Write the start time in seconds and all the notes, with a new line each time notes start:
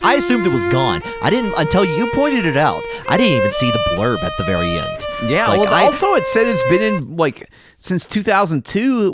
0.01 F4
1.00 A#4
3.05 C5
3.51 D5
3.98 D#5
5.00 D5
6.00 C5